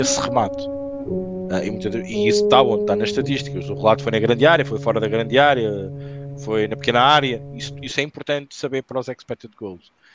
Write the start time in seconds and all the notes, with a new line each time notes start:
0.00 C#4
1.08 F#3
2.12 G#3
3.18 C#3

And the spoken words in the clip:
esse remate. E, e, isso está onde? Está nas estatísticas. O relato foi na grande área, foi fora da grande área, foi na pequena área. Isso, isso é importante saber para os expected goals.